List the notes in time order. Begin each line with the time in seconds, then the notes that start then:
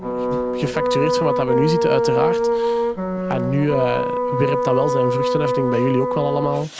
0.00 B2
0.73 B3
1.46 A#3
2.95 F#3
3.66 B3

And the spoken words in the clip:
gefactureerd van wat dat we nu zitten, uiteraard. En nu eh, werpt dat wel zijn vruchten denk bij jullie ook wel allemaal.